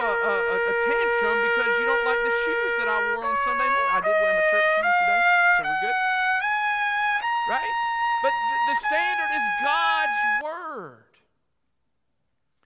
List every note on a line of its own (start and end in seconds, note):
0.00 3.20 A#4
3.22 4.02 C#5
4.03 4.82 D#5
4.82 5.62 F5
5.63 6.40 F#5
6.40 7.20 G#5
7.21 8.81 A#5
8.82 10.41 G#5